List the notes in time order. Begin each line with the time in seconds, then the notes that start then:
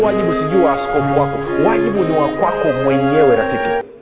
0.00 G#3 C4 G#4 D#5
0.48 C#4 F5
0.96 C#3
1.46 C#4 F4 D#5
1.71 C#5
1.92 C4 D#4 D#5
2.37 G#3 G#4 C5
2.87 C#4 C#5 F5
3.34 C4 A#4 G5
3.61 A#3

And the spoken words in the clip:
wajibu sijui wa askofu wako. Wajibu ni wa kwako mwenyewe rafiki.